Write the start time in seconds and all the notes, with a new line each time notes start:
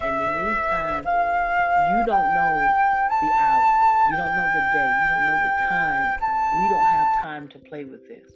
0.00 E5
1.04 F5
2.10 G5
3.08 A5
4.11 G5
6.20 A5